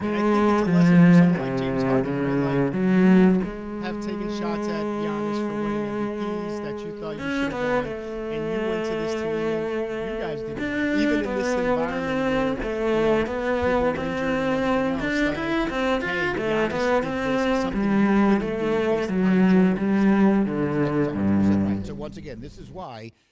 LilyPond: \new Staff \with { instrumentName = "cello" } { \time 4/4 \tempo 4 = 88 gis4 f4 c4 cis4 | fis4 gis2.~ | gis2~ gis8 cis'8 b8 a8~ | a2.~ a8 d'8~ |
d'8 b4 c'4 a4 b8~ | b8 c'4. d'8 e'8 c'8 f'8 | a8 b8 c'4 g4 a4 | fis4 g4 d4 g,4 | }